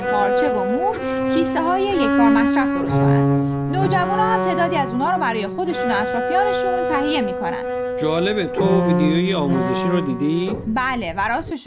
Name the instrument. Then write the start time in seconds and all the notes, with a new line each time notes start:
double bass
0.00 B3
0.96 C4
1.92 C#4
2.88 C#3
3.83 F#3
5.71 B3
8.61 F3
9.53 F#3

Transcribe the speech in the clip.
پارچه و موم کیسه های یک بار مصرف درست کنن. نوجوان هم تعدادی از اونا رو برای خودشون و اطرافیانشون تهیه می‌کنن. جالبه. تو ویدیوی آموزشی رو دیدی؟ بله. و راستش